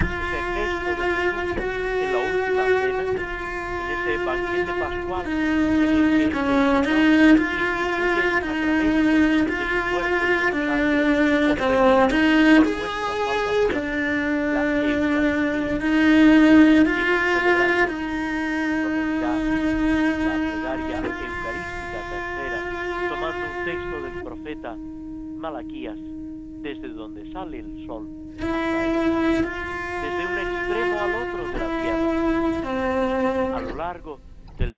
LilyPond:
\new Staff \with { instrumentName = "cello" } { \time 4/4 \tempo 4 = 57 f'4. fis'4. f'4~ | f'4 dis'4 cis'8 dis'8 f'4 | dis'4 f'4 d'4 c'8 dis'8 | gis'4 d'2 dis'4 |
f'4 dis'2. | f'2. dis'4~ | dis'2. e'4 | f'2 e'4 c'4 | }